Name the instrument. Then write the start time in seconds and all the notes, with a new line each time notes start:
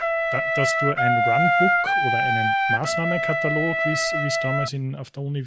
trumpet
0.00 E5
0.96 F5
1.85 G5
2.83 E5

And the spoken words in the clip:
da, dass du ein Runbook oder einen Maßnahmenkatalog, wie es damals in, auf der Uni